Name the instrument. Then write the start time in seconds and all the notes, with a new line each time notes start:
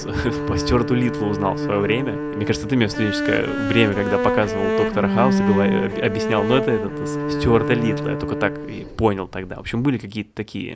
cello
0.00 D3
2.93 D4
3.44 C#4
3.93 B3
4.45 A3
4.91 G3
5.91 A3
6.87 D3